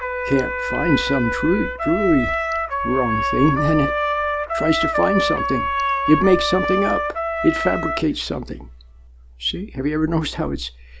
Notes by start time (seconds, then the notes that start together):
0.00 B4
1.78 E5
2.69 C#5
3.55 D5
4.49 E5
4.93 D5
5.36 C#5
6.23 D5
7.14 E5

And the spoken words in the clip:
can't find some truly, truly wrong thing, then it tries to find something. It makes something up. It fabricates something. See, have you ever noticed how it's